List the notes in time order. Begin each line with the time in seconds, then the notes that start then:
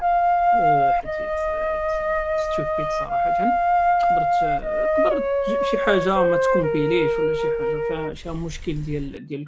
0.00 F5
1.04 D#5
3.08 F5
4.61 D#5
5.10 C#5
6.14 C5
6.62 A#4